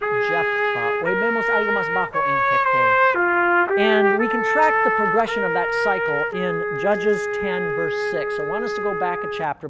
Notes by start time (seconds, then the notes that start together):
0.01 G#4
1.04 A#4
2.13 C#5
2.65 C5
3.14 F4
3.69 G4
4.18 A4
5.27 A#4
6.32 G#4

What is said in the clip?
Jephthah. Hoy vemos algo más bajo en Jephthah. And we can track the progression of that cycle in Judges 10, verse 6. So I want us to go back a chapter.